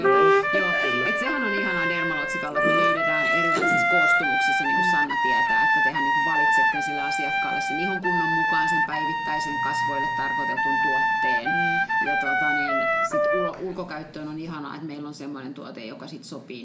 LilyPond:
\new Staff \with { instrumentName = "trumpet" } { \time 4/4 \tempo 4 = 142 g'4 d''2 c''4~ | c''2 d''4 e''4~ | e''8 f''4. g''4 a''4 | ais''4 a''4 ais''4 a''4 |
g''2. a''4~ | a''4 ais''2.~ | ais''4 a''2 g''4 | a''8 g''8 fis''4 e''4 d''4 | }